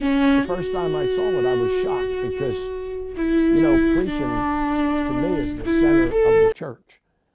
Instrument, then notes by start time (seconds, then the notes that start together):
viola
0.00 C#4
0.45 F#4
3.16 E4
4.06 D4
5.65 E4
6.11 A4